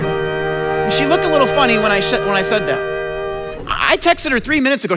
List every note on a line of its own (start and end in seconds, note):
0.00 3.57 D#3
0.00 3.58 A#3
0.00 3.58 G4
0.00 3.59 D#5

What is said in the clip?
I mean, she looked a little funny when I, sh- when I said that. I texted her three minutes ago.